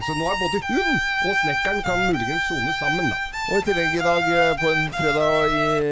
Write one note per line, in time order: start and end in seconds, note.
0.00 0.61 A#5
0.61 1.83 G5
1.83 2.13 F5
2.13 3.32 G5
3.32 3.63 A5
3.66 3.96 G5
3.99 4.57 F5
4.57 4.88 G5
4.92 5.19 F5
5.19 5.81 E5